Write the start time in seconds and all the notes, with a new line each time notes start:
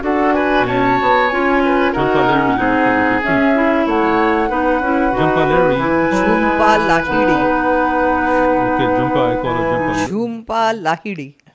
0.00 D4 F#4 A4 F#5
0.33 B4 G#5
0.66 C#4 C#5 A5
1.01 B3
1.28 C#4 F4 G#5
1.64 B4
1.92 D#4 F#4 A#4 F#5
2.26 C#4
2.57 C4 D#4 G#4
3.22 C#4 E5
3.54 E4
3.86 A3 C#5 F#5
4.49 B3 D#4 B4
4.80 C#4 E4
5.11 D#4 F#4
5.48 B3
5.75 E3 E4 G#5
6.10 F#3
6.40 G#3
6.72 E3
7.05 B3 D#4 F#5
9.43 E3 E4 G#5
9.75 D#4